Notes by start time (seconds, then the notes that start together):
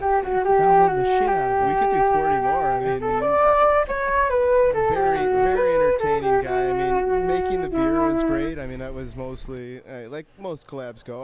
0.00 G4
0.22 F#4
0.44 G4
0.87 F#4
1.27 G4
3.01 A4
3.20 D5
3.87 C#5
4.30 B4
4.74 A4
4.94 G4
5.15 F#4
5.55 B4
5.99 A4
6.21 G4
6.44 F#4
7.70 E4